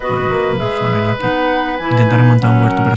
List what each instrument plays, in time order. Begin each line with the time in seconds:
0.00 bassoon B3, clarinet F#4, oboe B4, flute D#5
0.29 bassoon A#3
0.57 bassoon G#3, clarinet G#4, flute E5
1.19 bassoon B3, clarinet D#4, flute F#5
1.77 bassoon E3, clarinet E4, flute G#5
2.05 clarinet D#4
2.39 bassoon F#3, clarinet C#4, flute F#5
2.68 oboe A#4